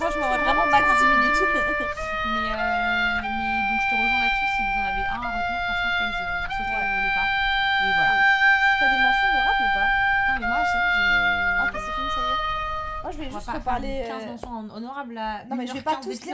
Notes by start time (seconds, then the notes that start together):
0.00 D5
1.95 D#5
2.57 F5
3.22 G5
5.21 F5
6.49 G5
10.41 F5
11.73 D#5